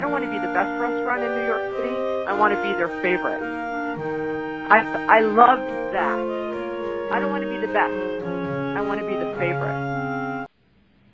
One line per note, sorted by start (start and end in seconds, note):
0.00 1.14 A#3
0.00 1.12 D4
0.00 1.14 A#4
0.00 1.14 F5
1.12 1.70 B3
1.12 2.26 G4
1.12 1.70 D5
1.12 1.70 G5
1.71 2.27 C4
1.71 2.26 C5
1.71 2.28 D#5
2.26 2.82 D4
2.26 2.83 F4
2.26 5.37 A#4
2.26 2.84 F5
2.82 3.39 D#4
2.82 3.68 D#4
2.82 3.40 G5
3.40 3.96 A#3
3.40 3.96 F5
3.68 3.97 D4
3.96 4.81 D#3
3.96 5.94 D#4
3.96 5.95 G5
4.82 5.09 D#4
5.09 5.37 D4
5.37 5.66 C4
5.37 6.47 C5
5.67 5.95 A#3
5.94 6.52 A3
5.94 7.07 F4
5.94 6.23 F5
6.27 6.53 D#5
6.47 7.60 A#4
6.53 6.80 A#3
6.53 7.66 C#5
6.80 7.08 G#3
7.08 7.64 G3
7.08 8.21 D#4
7.65 7.93 G#3
7.65 10.46 G#4
7.65 8.21 C5
7.93 8.21 F#3
8.21 8.45 F3
8.21 9.03 C#4
8.21 8.77 C#5
8.45 8.73 C#3
8.78 9.34 G#3
8.78 9.35 D#5
9.03 9.32 C4
9.35 10.46 C#3
9.35 9.90 C#4
9.35 10.46 F5
9.90 10.46 C4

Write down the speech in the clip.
don't want to be the best restaurant in New York City. I want to be their favorite. I, I loved that. I don't want to be the best. I want to be the favorite.